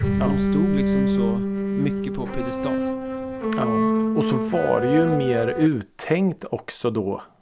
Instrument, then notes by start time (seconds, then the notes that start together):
double bass
0.01 G3
2.28 C4
3.41 A3
4.53 B3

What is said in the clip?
De ja. stod liksom så mycket på piedestal. Ja. Och så var det ju mer uttänkt också då.